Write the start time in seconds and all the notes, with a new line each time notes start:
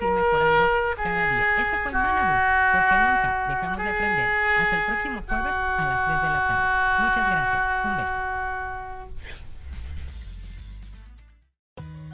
0.00 A#4
0.97 G#4
1.92 F#4
3.77 G#4
5.27 F#4